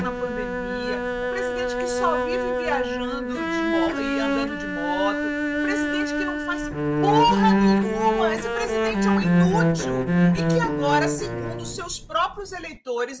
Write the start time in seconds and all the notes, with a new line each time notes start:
0.00 B3
3.35 E4
3.92 C#4
4.47 D4
6.72 D3
7.27 G3
7.82 A3
8.39 A#3
8.67 A3
8.94 G3
9.23 F3
9.51 E3
9.82 C3
10.07 F3
10.35 E3
10.66 D3
11.18 A#2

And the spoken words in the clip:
na pandemia, um presidente que só vive viajando e andando de moto, um presidente que não faz porra nenhuma. Esse presidente é um inútil e que agora, segundo seus próprios eleitores,